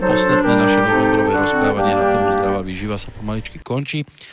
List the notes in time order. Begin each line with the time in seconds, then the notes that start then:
0.00 F#3 D#4 A4 C5
0.24 D4
0.42 G3 G4 A#4
0.85 C3 D#4 A4
1.30 D3 D4 F#4
1.51 C4
1.74 G2 A#3 D4 G4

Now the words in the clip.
Posledné naše novembrové rozprávanie na tému zdravá výživa sa pomaličky končí.